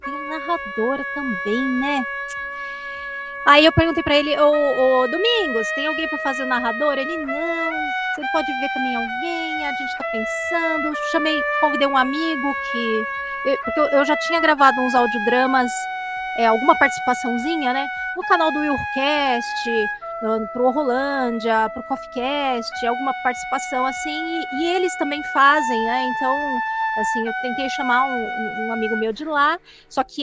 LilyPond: \new Staff \with { instrumentName = "trumpet" } { \time 4/4 \tempo 4 = 66 cis''1~ | cis''4 dis''2. | e''8 fis''8 g''4 fis''4 e''4 | d''4 cis''2 e''4 |
gis''4 fis''2. | gis''2 e''2~ | e''4 fis''2. | a''2 fis''2 | }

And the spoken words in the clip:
tem narradora também, né? Aí eu perguntei para ele, ô, ô, Domingos, tem alguém para fazer o narrador? Ele, não, você pode ver também alguém, a gente tá pensando. Chamei, convidei um amigo que. Porque eu já tinha gravado uns audiodramas é, alguma participaçãozinha, né? No canal do Willcast, para o Rolândia, para o CoffeeCast, alguma participação assim, e, e, eles também fazem, né? Então, assim, eu tentei chamar um, um amigo meu de lá, só que